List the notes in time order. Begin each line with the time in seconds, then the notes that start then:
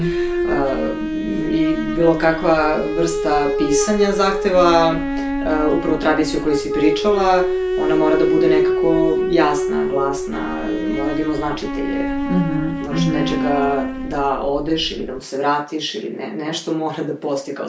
0.00 F4
0.65 D#4
2.58 G#4
4.53 C#4
6.48 G#4
7.11 F#4
10.31 D#4
11.62 C#4
12.89 C4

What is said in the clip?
e, i bilo kakva vrsta pisanja zahteva e, upravo tradiciju koju si pričala, ona mora da bude nekako jasna, glasna, mora da ima značitelje. Mhm, Moraš mhm. nečega da odeš ili da mu se vratiš ili ne, nešto mora da postoji kao